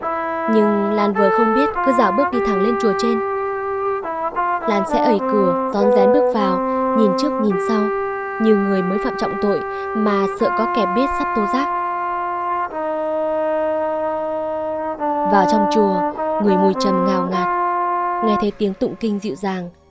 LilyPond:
\new Staff \with { instrumentName = "trombone" } { \time 4/4 \tempo 4 = 104 e'2 a'4 f'4 | g'2. e'8 f'8 | e'8 d'8 c'4 b4 c'4~ | c'4 g'2.~ |
g'2 f'2~ | f'2 dis'2~ | dis'2 d'2 | dis'8 d'8 c'4 f'2 | }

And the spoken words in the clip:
Nhưng Lan vừa không biết cứ dạo bước đi thẳng lên chùa trên. Lan sẽ ẩy cửa, rón rén bước vào, nhìn trước nhìn sau, như người mới phạm trọng tội mà sợ có kẻ biết sắp tố giác. Vào trong chùa, người mùi trầm ngào ngạt. Nghe thấy tiếng tụng kinh dịu dàng,